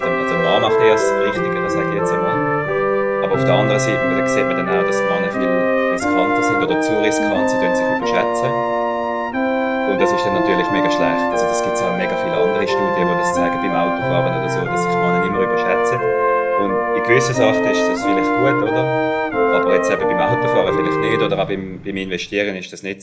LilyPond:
<<
  \new Staff \with { instrumentName = "trumpet" } { \time 4/4 \tempo 4 = 90 e''4 c''2 d''4~ | d''4 e''2 d''4 | dis''4 f''4 g''4 a''4 | ais''2 g''4 a''4~ |
a''4 g''2 a''4 | g''2 f''4 d''4 | c''4 d''4 dis''4 f''4 | g''4 f''8 dis''8 d''4 c''4 | }
  \new Staff \with { instrumentName = "horn" } { \time 4/4 c''4 a'8 b'8 c''2 | b'4 c''2 b'4 | c''4 ais'2 c''4 | d''2 c''2 |
d''2 c''2~ | c''8 d''8 c''8 ais'8 a'4 ais'4 | c''4 ais'4 a'4 ais'4~ | ais'4 c''4 ais'2 | }
  \new Staff \with { instrumentName = "trombone" } { \time 4/4 g'4 e'4 g'4 a'4 | g'1~ | g'4 f'4 dis'2 | f'2 e'4 f'4~ |
f'2 e'4 f'4~ | f'4 e'4 f'2~ | f'2 dis'4 f'4 | dis'4 c'4 d'4 g'4 | }
  \new Staff \with { instrumentName = "tuba" } { \time 4/4 c'8 b8 a8 g8 f8 e8 f8 d8 | g4 c4 c'4 g4 | c'4 d'4 dis'4 c'4 | ais2 c'4 f'8 e'8 |
d'8 c'8 ais4. a8 g8 f8 | c'4 c4 f4 ais4 | a4 ais4 c'4 d'4 | dis'4 a4 ais4 dis4 | }
>>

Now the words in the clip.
der, also der Mann macht eher das Richtigere, sage ich jetzt einmal. Aber auf der anderen Seite da sieht man dann auch, dass Männer viel riskanter sind oder zu riskant, mhm. sie tun sich überschätzen. Und das ist dann natürlich mega schlecht. Also das gibt es auch mega viele andere Studien, die das zeigen beim Autofahren oder so, dass sich Männer immer überschätzen. Und in gewissen Sachen ist das vielleicht gut, oder? Aber jetzt eben beim Autofahren vielleicht nicht, oder auch beim, beim Investieren ist das nicht